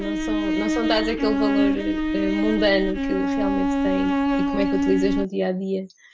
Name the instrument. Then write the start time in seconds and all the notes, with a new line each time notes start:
viola
0.00 D#4
1.18 C#4
1.78 D#4
2.94 C#4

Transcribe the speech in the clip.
Não são, não são dados aquele valor uh, mundano que realmente tem e como é que utilizas no dia a dia.